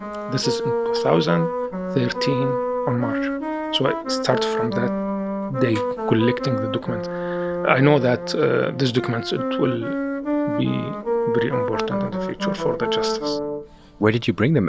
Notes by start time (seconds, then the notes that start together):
0.00 G#3
0.42 A#3
1.26 B3
1.71 F#3
2.12 B3
2.98 C#4
3.40 D#4
3.83 E4
4.04 C4
4.26 A3
4.69 G3
5.52 C4
5.72 B3
5.96 A3
6.17 B3
6.38 C4
6.85 F3
8.94 F4
9.35 C4
9.80 C#4
10.23 D4
10.63 G#3
11.04 A#3
11.49 B3
11.71 A3
11.89 G3
12.11 F#3
12.39 G3
12.56 E3
12.78 A3
13.18 D3